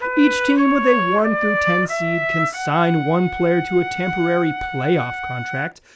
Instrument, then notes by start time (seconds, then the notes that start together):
trumpet
0.00 B4
0.56 C#5
1.23 D5
1.89 E5
2.53 F#5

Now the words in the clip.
Each team with a 1 through 10 seed can sign one player to a temporary playoff contract.